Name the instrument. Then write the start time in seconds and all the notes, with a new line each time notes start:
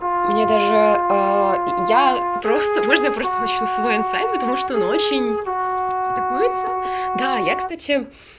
trombone
0.00 F4
2.43 G#4
3.22 F#4
4.72 G#4
5.45 F#4